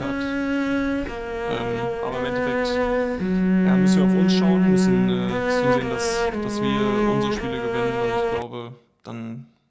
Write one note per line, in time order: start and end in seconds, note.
0.00 1.05 C#4
1.07 2.12 A#3
2.12 3.18 B3
3.19 5.29 F#3
5.29 5.81 B3
5.81 6.32 A#3
6.32 7.37 G#3
7.38 8.42 A#3